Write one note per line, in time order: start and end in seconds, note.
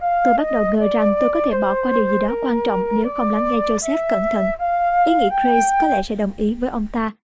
0.00 0.37 F5
0.37 0.75 D#5
0.79 1.51 D5
1.51 2.27 C5
2.27 3.03 A#4
3.03 3.79 D5
3.81 4.57 E5
4.58 5.29 F5
5.29 6.05 G5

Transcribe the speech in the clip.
Tôi bắt đầu ngờ rằng tôi có thể bỏ qua điều gì đó quan trọng nếu không lắng nghe Joseph cẩn thận. Ý nghĩ Grace có lẽ sẽ đồng ý với ông ta,